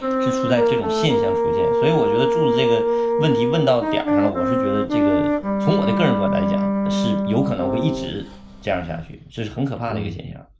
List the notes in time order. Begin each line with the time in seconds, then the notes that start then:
0.00 C4
0.55 A#3
0.81 A3
1.07 A#3
3.80 D#4
4.04 D4
4.33 C4
4.87 D4
5.42 G3
7.56 C3